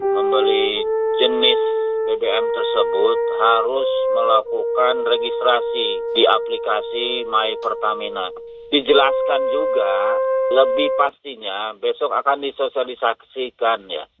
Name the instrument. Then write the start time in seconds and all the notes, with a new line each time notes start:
horn
0.00 G4
0.75 A4
2.23 A#4
3.72 C5
4.45 A#4
8.87 C5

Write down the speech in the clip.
membeli jenis BBM tersebut harus melakukan registrasi di aplikasi My Pertamina. Dijelaskan juga lebih pastinya besok akan disosialisasikan ya.